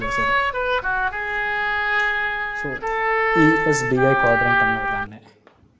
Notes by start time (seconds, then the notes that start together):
0.00 C#5
0.53 B4
0.82 F#4
1.11 G#4
2.81 A4
3.95 G4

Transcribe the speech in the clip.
చేశాడు. సో ఈఎస్బిఐ క్వాడ్రెంట్ అన్నారు దాన్నే.